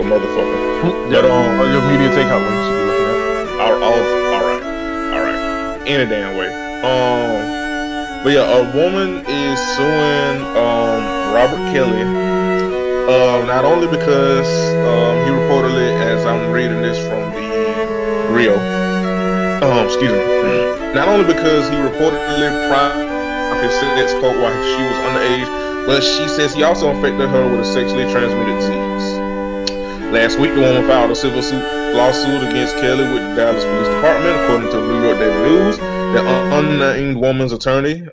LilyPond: <<
  \new Staff \with { instrumentName = "violin" } { \time 4/4 \tempo 4 = 52 b'4 e''2 d''4 | e''4 fis''2. | g''4 fis''4. e''8 dis''4 | e''1 |
fis''8 e''8 d''4 e''4 fis''4 | g''4 a''4. g''4.~ | g''2. fis''4~ | fis''4 e''4 d''4 cis''4 | }
  \new Staff \with { instrumentName = "violin" } { \time 4/4 fis'4 b'4 cis''4 b'4 | a'1 | b'4 cis''4 ais'4 b'4~ | b'2. cis''4~ |
cis''4 b'4 a'2 | b'4 e''4 d''4 b'4~ | b'2 a'2~ | a'4 b'8 cis''8 fis'8 gis'8 ais'4 | }
  \new Staff \with { instrumentName = "viola" } { \time 4/4 dis'4 e'8 fis'8 g'4 fis'4 | e'4 d'2.~ | d'4 cis'4 fis'2 | gis'2. a'4 |
ais'4 fis'4 e'4 d'4~ | d'8 g'4. fis'4 d'4~ | d'2 e'4 d'4~ | d'4. cis'8 d'8 e'8 fis'4 | }
  \new Staff \with { instrumentName = "cello" } { \time 4/4 a4 g4. a8 b4 | cis'4 d'2 cis'4 | b4 ais4 fis4 b4 | e2. a8 gis8 |
fis4 b4 cis'4 d'4 | b4 c'4 d'4 g4~ | g2 cis'4 d'4~ | d'4 gis8 ais8 b4 fis4 | }
>>